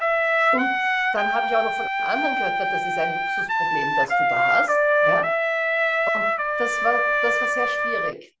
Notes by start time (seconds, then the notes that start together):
0.00 E5
0.58 F#5
1.17 G5
3.48 A5
4.09 F5
4.67 D5
5.23 E5
6.37 D5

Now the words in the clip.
und dann habe ich auch noch von anderen gehört, das ist ein Luxusproblem, das du da hast. Ja? Und das war, das war sehr schwierig.